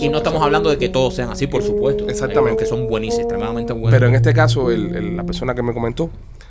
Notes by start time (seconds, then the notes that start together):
0.00 A#3
0.38 G#3
0.77 F#3
1.56 G#3
2.31 A3
3.06 A#3
3.83 A#2
4.62 F3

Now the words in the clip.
Y no estamos personas. hablando de que todos sean así, por supuesto. Hay Exactamente. unos que son buenísimos, extremadamente buenos. Pero en este caso, el- el- la persona que me comentó,